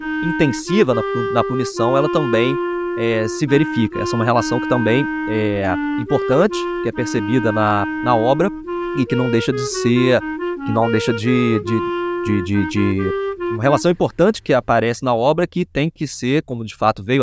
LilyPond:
\new Staff \with { instrumentName = "clarinet" } { \time 4/4 \tempo 4 = 139 dis'4. f'8 g'2 | f'1 | dis'4 f'4 dis'2~ | dis'4 d'4 g'4 f'4 |
dis'1 | f'4 ais'4 gis'8 fis'8 f'8 dis'8 | f'8 cis'8 ais'4 gis'4 f'4~ | f'4 dis'8 f'8 g'4 f'8 dis'8 | }